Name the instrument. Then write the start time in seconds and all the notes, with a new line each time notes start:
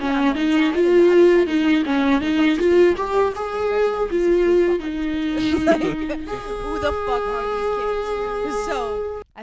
viola
0.00 C#4
0.35 D#4
0.74 F4
1.46 D#4
1.85 C#4
2.21 D#4
2.58 F4
2.96 G4
3.35 G#4
4.10 F4
4.79 D#4
6.27 G#4